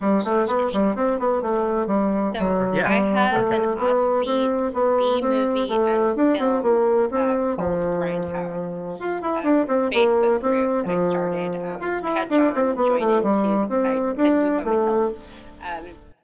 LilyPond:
\new Staff \with { instrumentName = "bassoon" } { \time 4/4 \tempo 4 = 127 g8 a8 b8 g8 c'8 b8 a4 | g4 fis4 g4 a4 | b4 c'4 b4 c'4 | a4 d'8 c'8 ais4 c'4 |
f2. f'8 e'8 | d'8 c'8 ais4 c'4 f4~ | f4 f'8 e'8 d'8 c'8 b8 a8 | g4 c'4 d'4 a4 | }